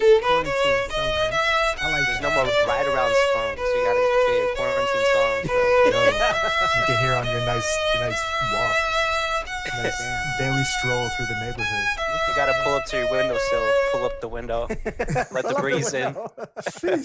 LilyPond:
\new Staff \with { instrumentName = "violin" } { \time 4/4 \tempo 4 = 135 a'8 b'8 cis''4 dis''4 e''4 | fis''4 e''8 d''8 cis''2 | b'2~ b'16 cis''4.~ cis''16~ | cis''16 b'4 cis''8 dis''8 e''4.~ e''16~ |
e''16 dis''2 e''4.~ e''16~ | e''4~ e''16 fis''2~ fis''8.~ | fis''2 gis''4 e''4~ | e''4 dis''4 cis''2 | }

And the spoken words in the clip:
Quarantine summer. I like. there's that. no more like ride around songs. You gotta get your quarantine songs, bro. Yo, you can hear on your nice your nice walk. Nice Damn. daily stroll through the neighborhood. you you gotta pull up to your windowsill, pull up the window. Let the breeze in.